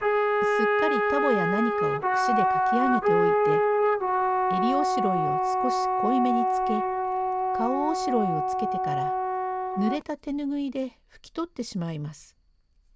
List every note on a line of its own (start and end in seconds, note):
0.00 2.00 G#4
2.02 3.02 F#4
3.02 4.00 G#4
4.00 10.00 F#4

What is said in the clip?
すっかりタボや何かを串でかき上げておいて、襟おしろいを少し濃いめにつけ、顔おしろいをつけてから、濡れた手ぬぐいで拭き取ってしまいます。